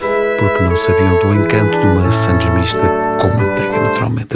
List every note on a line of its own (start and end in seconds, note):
0.00 0.67 G#3
0.00 1.66 E4
0.00 0.68 B4
0.00 0.69 E5
0.67 1.33 A3
0.67 1.34 A4
0.67 1.34 C#5
1.33 2.00 E3
1.33 2.02 G#4
1.33 2.01 B4
1.70 1.98 D4
1.98 2.66 C#4
1.98 2.68 E4
1.98 3.38 A4
2.04 2.71 A2
2.68 3.37 F#3
2.68 3.34 A3
2.68 4.03 D4
3.34 3.67 G3
3.34 4.03 G3
3.34 3.71 B4
3.70 4.03 A3
3.70 4.03 C5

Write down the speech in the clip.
porque não sabiam do encanto de uma sandes mista com manteiga, naturalmente.